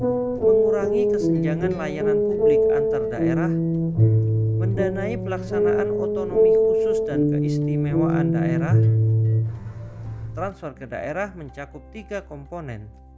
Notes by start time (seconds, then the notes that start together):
0.00 B3
0.40 A3
0.80 G#3
1.19 E3
1.61 F#3
1.98 G#3
2.38 A3
3.17 E3
3.96 A2
4.76 F#3
5.49 G#3
6.32 A3
7.11 D3
7.91 E3
8.68 A2